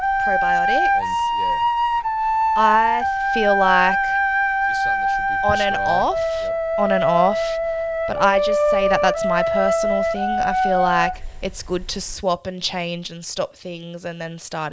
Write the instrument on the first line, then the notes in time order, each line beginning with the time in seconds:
flute
0.00 G5
0.99 A#5
2.02 A5
3.00 G5
6.09 E5
8.12 D5
9.13 E5
10.14 F#5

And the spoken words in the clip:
Probiotics. And yeah, I feel like is this something that should be on and off, Yep. on and off. But I just say that that's my personal thing. I feel like it's good to swap and change and stop things and then start